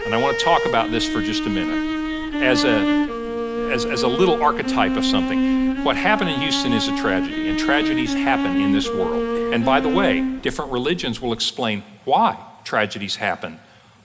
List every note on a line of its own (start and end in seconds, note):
0.00 0.76 A#4
0.76 2.30 D#4
2.32 3.08 D4
3.08 4.62 A#3
4.63 5.75 C4
5.75 7.29 C#4
7.29 8.05 D#4
8.05 8.82 C#4
8.84 9.61 A#3
9.61 10.38 C4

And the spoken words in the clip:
And I want to talk about this for just a minute as a, as, as a little archetype of something. What happened in Houston is a tragedy, and tragedies happen in this world. And by the way, different religions will explain why tragedies happen